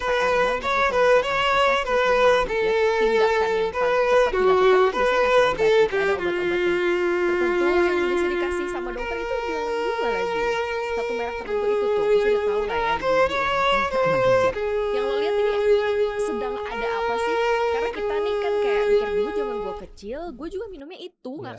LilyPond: \new Staff \with { instrumentName = "violin" } { \time 4/4 \tempo 4 = 97 b'4 cis''8 b'8 cis''4 b'4 | a'2 b'4 fis'4 | b'4 a'8 g'8 f'2~ | f'2~ f'8 ais'4.~ |
ais'2~ ais'8 gis'4.~ | gis'8 ais'8 c''8 cis''4 c''4 gis'8~ | gis'2. ais'4~ | ais'4 gis'2. | }